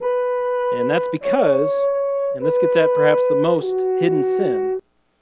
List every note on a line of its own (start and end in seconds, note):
0.01 1.21 B4
1.21 2.40 C#5
2.40 3.60 B4
3.60 4.79 F#4